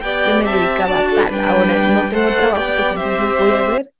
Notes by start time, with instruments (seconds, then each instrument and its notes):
0.00 cello B3, viola G4, violin D5 G5
0.43 cello C4, violin E5 A5
0.85 cello D4, viola F#4, violin D5
1.10 violin A4
1.27 cello G3, viola D4, violin B4 G5
2.11 cello A3, viola A4, violin C5 F#5
2.54 cello B3, viola G4, violin D5 G5
2.96 cello C4, violin C5 E5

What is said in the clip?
Yo me dedicaba a tal, ahora no tengo trabajo, pues entonces voy a ver